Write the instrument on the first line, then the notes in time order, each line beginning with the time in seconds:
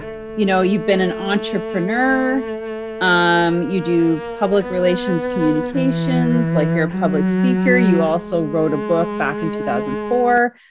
cello
0.00 A3
3.45 A#3
4.61 B3
5.73 E3
6.92 F#3
8.06 G#3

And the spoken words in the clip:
you know, you've been an entrepreneur. Um, you do public relations communications, like you're a public speaker. You also wrote a book back in 2004.